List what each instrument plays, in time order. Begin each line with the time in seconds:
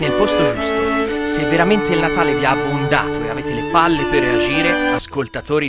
0.00 cello B3, viola D4, violin F#4 D5
0.29 violin G#4
0.54 cello A3, viola C#4, violin A4 E5
1.07 viola D4, cello D4, violin F#5
1.61 cello D3
3.45 violin A5
3.69 viola E4
3.95 cello D4, viola F4, violin D5
4.51 cello B3, viola D4, violin G5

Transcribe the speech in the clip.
nel posto giusto. Se veramente il Natale vi ha abbondato e avete le palle per reagire, ascoltatori